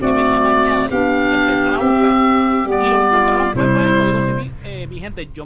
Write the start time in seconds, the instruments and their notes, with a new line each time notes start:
0.00 clarinet A3, tuba C4, violin F#4, oboe D5
0.89 tuba B3, clarinet D4, violin G4, oboe F5
1.79 clarinet C4, tuba C4, oboe E5
2.64 tuba G3, clarinet B3
2.70 oboe D5
3.10 violin F4
3.53 tuba C3, clarinet G3, violin E4, oboe C5